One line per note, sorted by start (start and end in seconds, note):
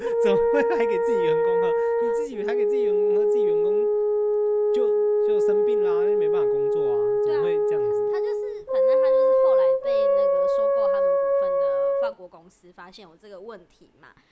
0.00 2.31 A#4
2.31 8.66 G#4
8.67 9.82 C5
9.82 12.13 C#5